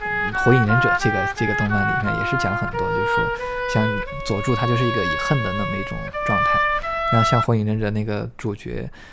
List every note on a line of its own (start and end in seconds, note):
0.00 0.32 G#4
0.32 0.66 F#4
0.67 0.99 F4
0.99 1.33 G4
1.36 1.69 G#4
1.69 2.03 F#4
2.03 2.71 F4
2.73 3.38 A#4
3.38 4.06 B4
4.06 6.10 C#5
6.13 6.81 D5
6.82 7.46 E5